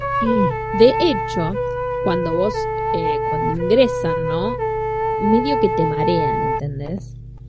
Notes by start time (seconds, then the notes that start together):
0.00 C#5
0.25 B4
0.50 A4
1.52 B4
2.53 A4
3.58 B4
4.58 A4